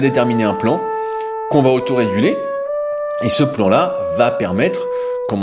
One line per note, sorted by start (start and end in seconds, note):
0.02 1.77 A4
1.77 2.22 B4
2.22 2.66 C#5
2.66 3.56 D5
3.58 4.48 C#5
4.48 5.36 B4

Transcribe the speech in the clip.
déterminer un plan qu'on va autoréguler. Et ce plan-là va permettre, comme